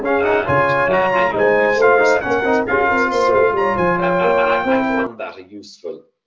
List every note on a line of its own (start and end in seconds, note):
0.00 0.44 C#4
0.00 0.23 C#4
0.00 0.44 G#4
0.00 0.24 F5
0.23 0.45 D#4
0.23 0.46 F#5
0.44 0.86 C#3
0.44 0.89 F4
0.44 1.33 C#5
0.44 0.91 G#5
0.86 1.31 F#3
0.86 1.12 F#4
0.86 1.35 A#5
1.12 1.31 F4
1.31 1.75 G#3
1.31 1.75 D#4
1.31 2.22 C5
1.37 1.80 G#5
1.75 2.19 A3
1.75 1.99 F4
1.75 2.20 F5
1.99 2.21 D#4
2.20 2.43 A#3
2.20 2.44 C#4
2.20 2.68 A#4
2.20 2.64 F#5
2.43 2.65 C4
2.43 2.66 D#4
2.67 2.90 C#4
2.67 4.67 F4
2.67 2.87 G#4
2.67 3.11 F5
2.87 3.11 C4
2.87 3.09 A#4
3.10 3.33 A#3
3.10 3.54 C5
3.10 3.33 C6
3.34 3.52 A3
3.34 3.56 F5
3.52 3.74 G3
3.52 3.76 C#5
3.52 3.77 A#5
3.76 4.20 F3
3.76 3.96 C5
3.76 3.99 G#5
3.96 4.63 C#5
3.96 5.07 G5
4.20 4.64 A#3
4.64 5.07 C4
4.64 5.07 E4
4.64 4.86 C5
4.89 5.07 A#4